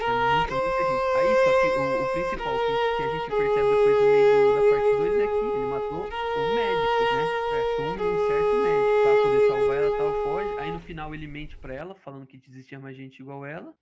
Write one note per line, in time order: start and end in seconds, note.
0.00 0.47 A#4
0.49 2.37 C5
2.39 3.29 A#4
3.29 6.10 G#4
6.10 7.96 A#4
7.96 10.78 G#4